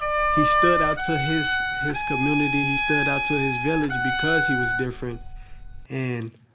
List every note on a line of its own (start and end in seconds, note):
0.00 0.96 D5
0.96 1.93 F#5
1.93 3.87 G#5
3.88 4.85 F#5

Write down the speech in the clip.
he stood out to his his community. He stood out to his village because he was different, and